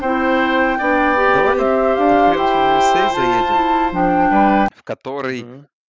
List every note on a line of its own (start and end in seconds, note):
0.00 0.78 C4
0.00 0.79 E4
0.00 0.78 C5
0.00 1.56 G5
0.78 1.57 B3
0.78 1.16 D4
0.78 1.56 D5
1.16 3.10 G4
1.57 1.96 C4
1.57 4.29 C5
1.57 1.95 E5
1.95 2.36 D4
1.95 2.34 F5
2.36 3.13 E4
2.36 3.12 G5
3.10 3.49 F4
3.10 3.92 F4
3.10 3.90 A5
3.54 3.91 E4
3.91 4.30 F3
3.91 4.68 D4
3.91 4.68 G5
4.30 4.68 G3
4.30 4.68 B4